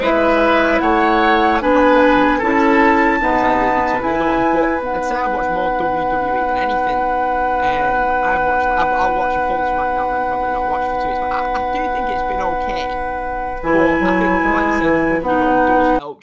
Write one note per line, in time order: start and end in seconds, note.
0.00 0.80 G#3
0.00 1.61 E4
0.00 0.81 B4
0.00 0.79 E5
0.79 1.61 A3
0.79 1.61 C#5
0.79 1.59 F#5
1.61 2.41 B3
1.61 2.41 D4
1.61 2.38 B4
1.61 2.41 G#5
2.38 3.21 C#4
2.38 3.20 E4
2.38 3.18 A4
2.38 4.01 A5
3.20 3.99 B3
3.20 4.01 D#4
3.20 15.99 B4
3.99 4.78 E4
3.99 4.80 E4
3.99 4.81 G#5
4.78 13.60 B3
4.78 13.58 D#4
4.78 13.62 F#5
13.62 13.99 E3
13.62 15.23 E4
13.62 15.22 G#5
13.99 14.39 F#3
14.43 14.81 G#3
14.81 15.21 E3
15.21 15.99 B3
15.21 15.99 D#4
15.21 15.99 F#5